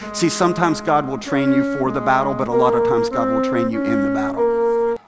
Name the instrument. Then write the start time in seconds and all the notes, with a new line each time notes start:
bassoon
0.00 G#3
1.25 C#4
1.85 G#3
2.50 A#3
3.10 C4
3.71 C#4
4.36 A#3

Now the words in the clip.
See, sometimes God will train you for the battle, but a lot of times God will train you in the battle.